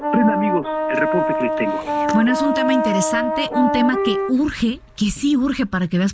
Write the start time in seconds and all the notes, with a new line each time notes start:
0.00 D4
0.62 D#4
1.85 D4
2.27 D#4
3.52 D4
3.92 G4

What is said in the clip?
Prenda, amigos, el reporte que les tengo. Bueno, es un tema interesante, un tema que urge, que sí urge para que veas